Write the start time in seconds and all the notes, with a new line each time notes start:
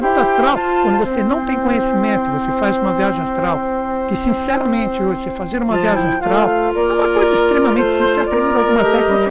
0.00 E4 G4 C5 G5
0.52 F4 A5
1.03 C4 E4 G5
5.69 F3 F4 A5
5.92 E4 G5
6.20 A3 F4 F5
6.74 A#3 A#4 D5
7.75 A3 C5
8.26 A#3 A#4 D5
8.79 A3 G4 D#5
9.06 G3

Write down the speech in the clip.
mundo astral, quando você não tem conhecimento e você faz uma viagem astral, que sinceramente hoje, você fazer uma viagem astral é uma coisa extremamente simples. Você aprendendo algumas técnicas, você